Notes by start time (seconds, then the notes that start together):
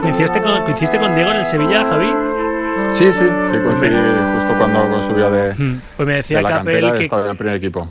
0.00 F3 C4 A4
0.24 B3
0.40 A3
0.77 E3 B3 G#4 E5
1.55 A3 C4 E4 C5
1.97 D4
2.34 E4 A4
2.75 G3
3.11 F#3 D4 D5
3.48 C5
3.90 G3 G4 B4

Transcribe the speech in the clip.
¿Coincidiste con, ¿Coincidiste con Diego en el Sevilla, Javi? Sí, sí, sí, pues coincidí justo cuando subía de, pues me decía la que, en el primer equipo.